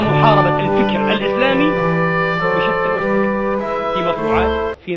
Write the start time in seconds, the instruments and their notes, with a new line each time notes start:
0.00 double bass D3, trombone D4, saxophone F#4, oboe D5
0.62 double bass G3, saxophone G4, oboe B4
0.93 saxophone A4, oboe C5
1.18 trombone G4, saxophone B4, oboe D5
1.48 double bass F3
1.79 double bass E3
2.37 double bass F#3, trombone A4, saxophone C5
2.98 double bass G3, trombone G4, saxophone B4
3.57 double bass G#3, trombone E4, oboe E5
4.16 double bass A3, saxophone A4, oboe C5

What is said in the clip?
محاربة الفكر الإسلامي بشتى الوسائل. في مطبوعات في